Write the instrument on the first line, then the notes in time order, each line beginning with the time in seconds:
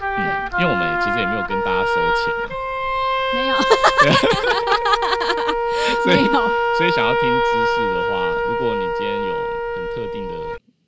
oboe
0.00 G4
0.51 F4
1.48 A#4
2.49 C5
4.48 A#4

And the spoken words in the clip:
嗯对，因为我们也其实也没有跟大家收钱嘛，没有，所以没有，所以想要听知识的话，如果你今天有很特定的